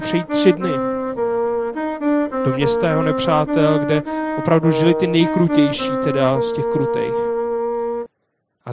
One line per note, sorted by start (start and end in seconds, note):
0.00 0.26 D#4
0.28 0.57 D4
0.60 1.15 C4
1.15 1.73 A#3
1.74 2.00 D#4
2.00 2.29 D4
2.31 2.59 C4
2.60 2.87 A#3
2.87 3.45 C4
3.45 4.03 D4
4.04 4.60 D#4
4.60 5.17 D#3
5.17 5.46 D#4
5.47 5.76 D4
5.77 6.33 C4
6.33 8.06 A#3